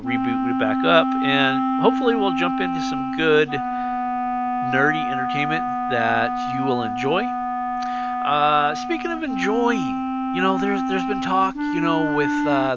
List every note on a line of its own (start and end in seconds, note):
0.00 3.45 C4
3.45 9.22 B3
9.24 11.54 C4
11.54 12.70 D4